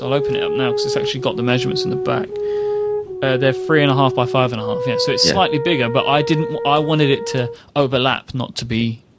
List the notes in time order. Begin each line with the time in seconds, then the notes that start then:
0.00 G#4
1.15 F#4
2.28 G#4
3.06 F#4
4.57 B4
5.32 A#4